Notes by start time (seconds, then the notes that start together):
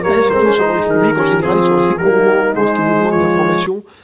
0.00 G3 A#3 A#4 C#5
0.29 G#3 C4 C5
0.43 C#4
0.58 D#4 G#4
0.86 D#3 A#4
1.14 C#4 G4
1.42 F3 C4 F4 G#4
1.97 G3 A#3 D#4 A#4
2.54 G#3 C5
3.10 F3 F4 C#5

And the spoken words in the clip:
Et surtout, sur un wifi public, en général, ils sont assez gourmands en ce qu'ils vous demandent d'informations.